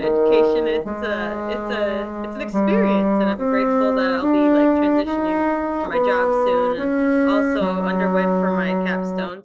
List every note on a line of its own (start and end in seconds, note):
0.00 0.84 D#3
0.84 2.52 G#3
2.52 3.36 G3
3.37 4.21 C4
4.21 5.04 D4
5.04 5.89 D#4
5.91 6.75 B3
6.76 7.59 C#4
7.59 9.28 F#3